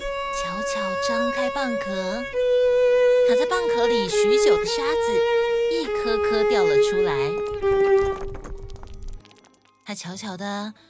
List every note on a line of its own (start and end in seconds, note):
0.00 2.33 C#5
2.33 3.49 B4
3.49 4.07 A#4
4.11 4.66 G#4
4.66 5.84 A#4
5.85 7.60 G#4
7.60 8.19 G4